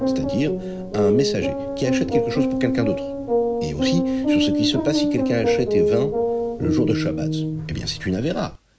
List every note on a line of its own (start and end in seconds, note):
0.00 0.23 C4
0.23 0.46 C#4
0.46 0.92 F#3
0.92 1.39 G#3
1.41 1.84 C#4
1.84 2.08 C4
2.10 2.34 A#3
2.34 2.80 C4
2.80 3.27 C#4
3.27 3.75 A#3
3.78 4.24 C4
4.24 4.71 D4
4.74 4.93 D#4
4.93 5.16 D4
5.16 5.40 C4
5.43 5.65 A#3
5.65 6.12 G#3
6.12 6.59 A#3
6.61 7.55 D#3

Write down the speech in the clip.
c'est-à-dire un messager qui achète quelque chose pour quelqu'un d'autre. Et aussi sur ce qui se passe si quelqu'un achète et vend le jour de Shabbat. Eh bien, c'est une avéra.